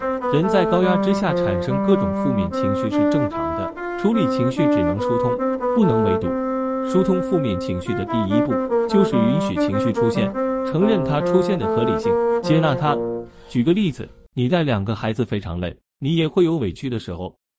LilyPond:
\new Staff \with { instrumentName = "bassoon" } { \time 4/4 \tempo 4 = 145 c'8 b8 a4 g4 f4 | g2 c'4 d'4 | e'4 f'4 c'4 d'4 | b4 c'8 b8 a4 c'4~ |
c'2. f'8 e'8 | d'8 c'8 ais8 a8 g4 d'8 c'8 | ais8 g8 c'4 c4 f4 | a4 ais4 f4 ais,4 | }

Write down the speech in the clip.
人在高压之下产生各种负面情绪是正常的，处理情绪只能疏通。不能围堵，疏通负面情绪的第一步就是允许情绪出现，承认它出现的合理性，接纳它。举个例子，你带两个孩子非常累，你也会有委屈的时候。